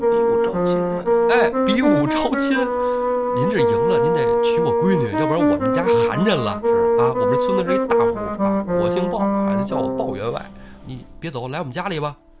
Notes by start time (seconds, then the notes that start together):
0.00 A#3
0.52 F3
1.04 A#3
1.51 C4
1.81 D4
2.05 D#4
2.31 C#4
2.53 B3
3.55 A#3
5.12 D#4
5.37 D4
5.58 C4
5.83 A#3
6.11 G#3
6.61 A#3
7.12 B3
7.66 C4
7.87 A#3
8.14 G#3
8.37 G3
8.66 F3
9.17 G3
9.67 C3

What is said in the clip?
比武招亲，哎，比武招亲，您这赢了，您得娶我闺女，要不然我们家寒碜了。是啊，我们这村子是一大户啊，我姓鲍啊，你叫我鲍员外。你别走，来我们家里吧。